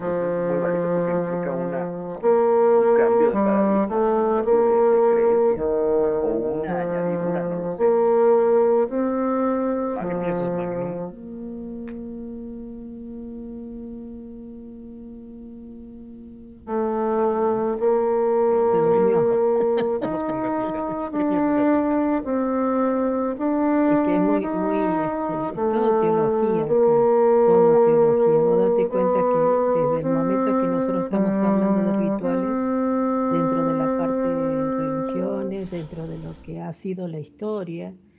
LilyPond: \new Staff \with { instrumentName = "bassoon" } { \time 4/4 \tempo 4 = 54 f2 ais4 g8 a8 | ais4 dis4 f4 ais4 | c'4 f4 ais2~ | ais2. a4 |
ais2 dis'4 d'4 | c'4 d'4 dis'4 a4 | ais2 b4 c'4 | g4 c'2. | }